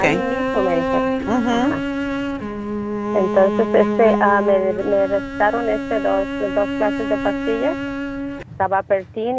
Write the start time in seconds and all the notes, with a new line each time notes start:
0.00 C4
1.23 C#4
2.39 G#3
4.79 C#4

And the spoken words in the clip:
Ahí mismo me dijeron. Ajá. Entonces, este, ah, me, me restaron este dos, dos clases de pastillas, Tabapertin